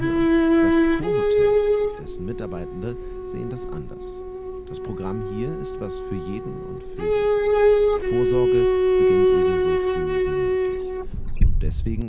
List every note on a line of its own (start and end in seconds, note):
0.00 1.00 E4
1.02 2.00 G#4
2.00 7.00 F#4
7.00 8.00 G#4
8.01 11.01 F#4